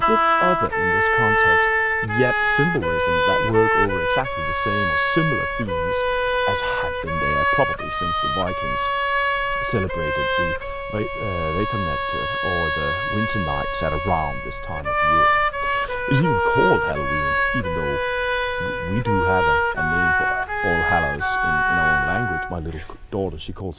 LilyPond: \new Staff \with { instrumentName = "oboe" } { \time 4/4 \tempo 4 = 85 e'4 a'2 gis'4 | b'4 a'8 b'8 cis''2 | b'2 cis''4 dis''4 | cis''2 c''4 cis''4~ |
cis''1~ | cis''4 d''4 cis''8 b'8 ais'4 | cis''4 b'2 ais'4 | fis'4 gis'4 fis'2 | }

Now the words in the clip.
bit other in this context, yet symbolisms that work over exactly the same or similar themes as have been there probably since the Vikings celebrated the uh, or the winter nights at around this time of year. It's even called Halloween, even though we do have a, a, name for All Hallows in, in our own language. My little daughter, she calls